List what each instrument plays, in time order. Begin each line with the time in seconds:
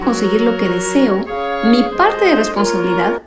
0.00 bassoon F#3, clarinet F#4, oboe A#4, flute C#5
1.24 bassoon C#3, clarinet G#4, oboe C#5, flute F5
1.90 bassoon G#3, oboe C5, flute D#5
2.54 bassoon A#3, clarinet F4, oboe A#4, flute C#5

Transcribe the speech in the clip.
conseguir lo que deseo, mi parte de responsabilidad,